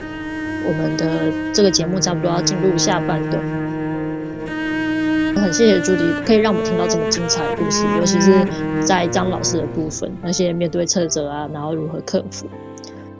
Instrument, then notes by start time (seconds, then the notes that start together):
cello
0.00 D#4
1.78 D#3
4.47 D#4
5.34 D4
6.25 A3
7.16 A#3
7.57 G#3
8.02 G3
8.48 D#3
8.95 A#2